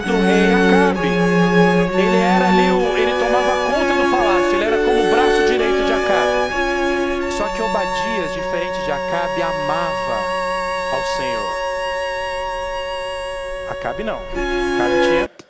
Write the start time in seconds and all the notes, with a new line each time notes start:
0.00 F#3 C#4 A4 F#5
0.95 F3 G#4 C#5 G#5
1.88 F#3 F#4 A5
2.79 B3 D5 G#5
3.70 C#4 F4 C#5
4.21 D4
4.64 F#4 A4 F#5
5.57 C#4 D5 G#5
6.02 B3
6.50 C#4 F4 C#5
7.21 A5
7.42 F#3 F#4
8.37 A#5
14.34 C#4 F4 G#5
14.83 B4